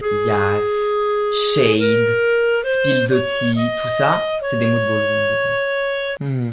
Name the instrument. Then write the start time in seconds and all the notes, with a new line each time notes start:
clarinet
0.00 G#4
1.78 A#4
2.64 C5
3.10 C#5
3.55 D#5
4.41 C#5